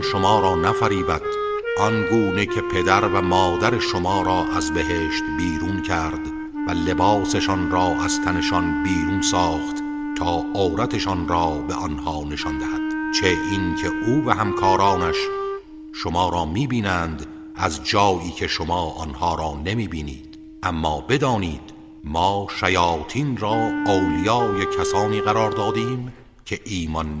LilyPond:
\new Staff \with { instrumentName = "clarinet" } { \time 4/4 \tempo 4 = 74 g'4. gis'8 ais'4 f'4~ | f'4 dis'2. | d'1~ | d'2.~ d'16 dis'8.~ |
dis'4.~ dis'16 f'8 g'4 dis'8.~ | dis'1~ | dis'1~ | dis'4 d'4 g'2 | }